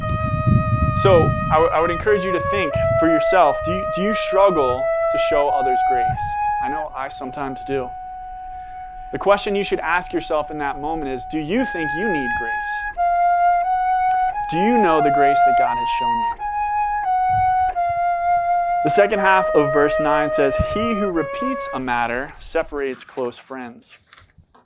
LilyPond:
\new Staff \with { instrumentName = "flute" } { \time 4/4 \tempo 4 = 88 dis''2. cis''4 | e''4 dis''2 e''4 | fis''4 gis''4 fis''2~ | fis''1~ |
fis''4 gis''2 f''4 | fis''4 gis''4 f''4 ais''4 | gis''4 fis''4 f''2 | dis''2. cis''4 | }